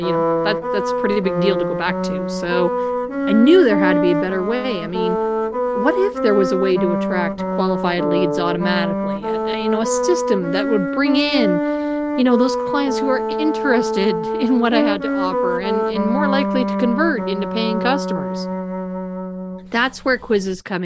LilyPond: \new Staff \with { instrumentName = "bassoon" } { \time 4/4 \tempo 4 = 98 e4 b4 f4 fis4 | b4 cis'4 d'4 gis4 | a4 b4 c'4 g4 | fis4 d4 g4 a4 |
b4 cis'4 d'2 | b4 a2. | d'8 cis'8 b8 a8 g2 | fis1 | }